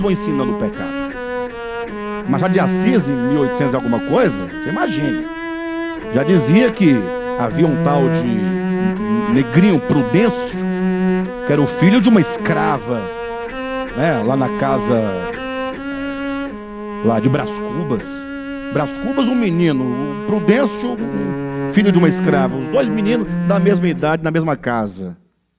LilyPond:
\new Staff \with { instrumentName = "cello" } { \time 4/4 \tempo 4 = 80 gis4 cis'8 b8 ais8 gis8 fis4 | b4 cis'4 dis'4 e'4 | a4 b4 e4 fis4 | gis8 ais8 b4 fis4 b4 |
ais8 gis8 ais4 c'8 ais8 gis4 | ais8 c'8 cis'4 gis2 | cis'2 gis2 | cis4 fis4 dis4 f4 | }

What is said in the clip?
vão ensinando o pecado. Machado de Assis, em 1800 e alguma coisa, você imagine, já dizia que havia um tal de negrinho Prudêncio, que era o filho de uma escrava, né, lá na casa é, lá de Brás Cubas. Brás Cubas, um menino, o Prudêncio, um filho de uma escrava. Os dois meninos da mesma idade, na mesma casa.